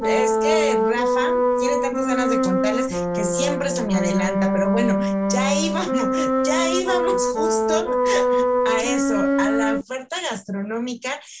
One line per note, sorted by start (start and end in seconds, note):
0.00 0.95 A3
0.95 1.91 B3
1.91 2.89 C4
2.89 3.88 F3
3.91 5.85 G3
5.85 6.83 C4
6.85 7.33 B3
7.33 7.82 A3
7.84 8.82 B3
8.82 9.80 C#4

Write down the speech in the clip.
Es que Rafa tiene tantas ganas de contarles que siempre se me adelanta, pero bueno, ya íbamos, ya íbamos justo a eso, a la oferta gastronómica